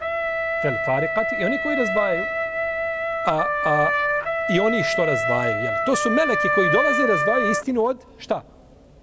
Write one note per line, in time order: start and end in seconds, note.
0.00 3.37 E5
3.37 4.22 D5
4.25 5.92 E5
5.92 7.61 D5